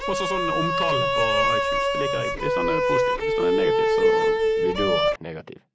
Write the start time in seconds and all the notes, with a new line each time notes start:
0.00 C#5
2.39 B4
3.19 A4
4.74 D5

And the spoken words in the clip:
Også sånn omtale på iTunes. Det liker jeg. Hvis den er positiv. Hvis den er negativ, så Blir du òg negativ?